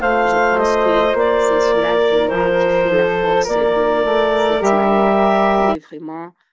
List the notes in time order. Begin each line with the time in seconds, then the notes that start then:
0.00 A3 F4 C5 F5
0.58 D#5
1.13 A#3 D5
1.75 A#4
2.28 F3 C5
2.91 A4
3.44 A#3 A#4 D5
4.05 A3
4.59 G3 G4 E5